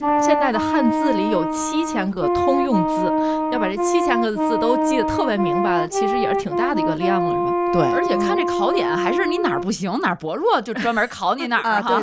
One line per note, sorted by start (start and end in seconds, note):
0.00 0.50 D4
0.50 2.10 D#4
2.17 2.68 F4
2.68 3.73 D#4
3.73 4.26 F4
4.33 5.33 D#4
5.33 5.86 F4
5.89 6.43 G4
6.46 6.71 F4
6.71 6.96 D#4
6.96 9.64 F4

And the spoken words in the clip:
现代的汉字里有七千个通用字，要把这七千个字都记得特别明白了，其实也是挺大的一个量了，是吧？对，而且看这考点还是你哪儿不行哪儿薄弱，就专门考你哪儿啊，哈。